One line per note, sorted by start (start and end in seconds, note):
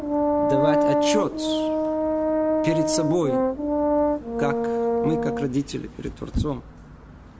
0.00 1.29 D4
1.30 3.22 D#4
3.22 3.55 C4
3.57 4.21 D4
4.21 5.50 A#3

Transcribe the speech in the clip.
давать отчет перед собой как мы, как родители перед Творцом.